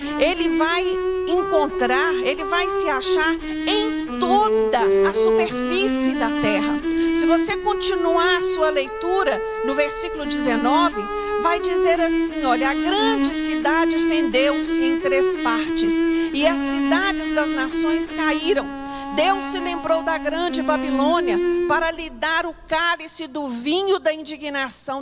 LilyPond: \new Staff \with { instrumentName = "viola" } { \time 4/4 \tempo 4 = 88 d'8 e'8 fis'4 g'8 fis'4 g'8~ | g'8 fis'16 e'16 dis'4 b8 a8 g8 a8 | b8 c'8 d'4 e'4 fis'4~ | fis'4 a'2 d'4 |
gis'4 fis'8 e'8 dis'4 cis'8 dis'8 | e'4 dis'8 e'8 fis'8 dis'8 e'4 | cis'4 dis'4 e'8 dis'8 cis'4~ | cis'2 c'4 f'4 | }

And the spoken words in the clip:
ele vai encontrar, ele vai se achar em toda a superfície da terra. Se você continuar a sua leitura no versículo 19, vai dizer assim: olha, a grande cidade fendeu-se em três partes, e as cidades das nações caíram. Deus se lembrou da grande Babilônia para lhe dar o cálice do vinho da indignação